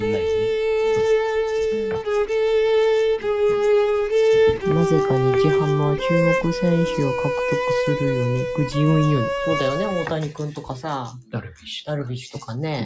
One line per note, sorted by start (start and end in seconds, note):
0.00 2.04 A4
2.04 2.27 G#4
2.27 3.19 A4
3.21 4.10 G#4
4.10 4.56 A4
4.61 5.98 G4
5.98 6.42 C5
6.42 8.71 B4
8.72 10.06 C#5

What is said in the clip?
ないね。そうそう。なぜか日ハムは注目選手を獲得するよね。くじ運いいよね。そうだよね、大谷くんとかさ、ダルビッシュダルビッシュとかね。